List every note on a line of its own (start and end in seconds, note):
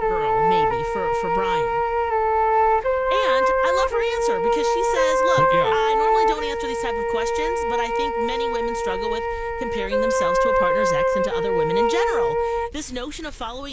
0.00 0.70 A4
0.70 2.10 A#4
2.10 2.81 A4
2.83 3.89 C5
3.90 4.95 A#4
4.95 5.64 C5
5.64 6.34 A4
6.36 9.89 A#4
9.90 11.30 C5
11.30 12.71 A#4